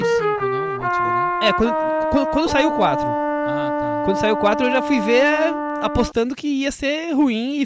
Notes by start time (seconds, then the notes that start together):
0.00 A#4
0.20 G#4
0.39 G4
0.82 F4
1.64 D#4
2.48 D4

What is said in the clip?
O 5, não? O último, né? É, quando, quando, quando saiu o 4. Ah, tá. Quando saiu o 4, eu já fui ver é, apostando que ia ser ruim e